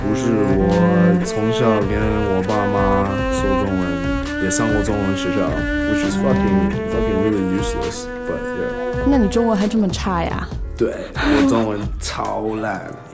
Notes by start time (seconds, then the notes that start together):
0.00 C3
0.59 F3
1.24 A3
1.82 A#3
2.44 B3
3.06 C4
3.67 C#4
4.25 D4
4.90 C#4
5.52 D4
6.09 G3
6.72 A3
7.32 A#3
7.93 B3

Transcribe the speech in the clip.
不是，我从小跟我爸妈说中文，也上过中文学校，which is fucking fucking really useless。But yeah，那你中文还这么差呀？对我中文超烂，